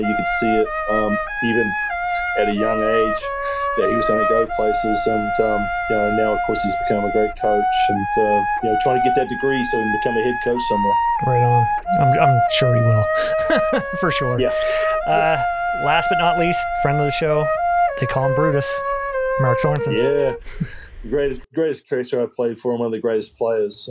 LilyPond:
\new Staff \with { instrumentName = "flute" } { \time 4/4 \tempo 4 = 94 f''4 dis''4 gis''4 f''4 | dis''4 cis''4 dis''4 f''4~ | f''2.~ f''8 fis''8~ | fis''8 gis''4 fis''4 gis''4.~ |
gis''8 ais''4 gis''4 f''4 dis''8~ | dis''4. cis''4 dis''4 f''8~ | f''2. dis''8 f''8 | cis''8 c''8 cis''4 c''4 ais'4 | }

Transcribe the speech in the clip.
You could see it um, even at a young age that he was going to go places. And um, you know, now of course he's become a great coach, and uh, you know, trying to get that degree so he can become a head coach somewhere. Right on. I'm, I'm sure he will, for sure. Yeah. Uh, last but not least, friend of the show. They call him Brutus. Mark Sorensen. Yeah, the greatest greatest character I played for, him, one of the greatest players.